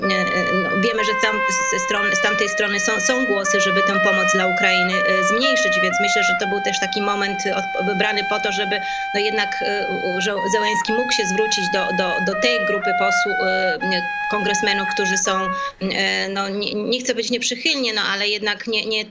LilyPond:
\new Staff \with { instrumentName = "trumpet" } { \time 4/4 \tempo 4 = 122 d''2 c''2 | d''4 dis''2 d''4 | dis''4 f''4 d''4 dis''4 | f''4 g''2.~ |
g''1~ | g''4 ais''4 gis''2~ | gis''4 dis''4 f''4 fis''4 | gis''2. cis''4 | }